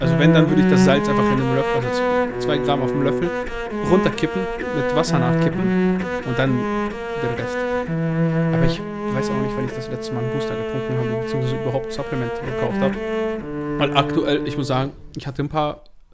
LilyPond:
\new Staff \with { instrumentName = "cello" } { \time 4/4 \tempo 4 = 130 e4 fis4 gis4 ais4 | b4 b,2 b8 ais8 | gis4 ais4 b4 e4 | fis4 b8 ais8 gis4 ais4 |
b4 e2 gis4~ | gis4 a2.~ | a2 ais4 a8 g8 | a4 d2. | }